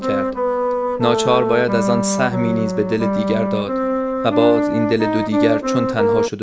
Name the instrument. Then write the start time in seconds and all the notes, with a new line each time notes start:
bassoon
0.00 C4
0.34 B3
0.99 A3
1.66 G3
2.30 F#3
2.98 G3
3.66 C4
4.29 D4
4.99 D#4
5.30 D4
5.61 C4
5.97 A#3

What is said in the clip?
کرد. ناچار باید از آن سهمی نیز به دل دیگر داد و باز این دل دو دیگر چون تنها شد